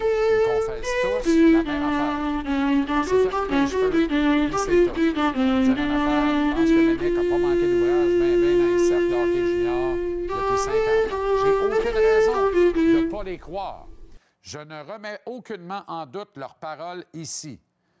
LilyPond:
\new Staff \with { instrumentName = "viola" } { \time 4/4 \tempo 4 = 146 a'2 b'4 e'4 | d'2 cis'4 d'8 fis'8 | g'8 cis'8 fis'8 e'8 d'4 g'8 f'8 | e'8 d'8 c'4 d'2 |
e'4 f'2.~ | f'1~ | f'4 g'4 a'4 g'4~ | g'8 a'16 ais'16 a'4 g'8 f'8 e'4 | }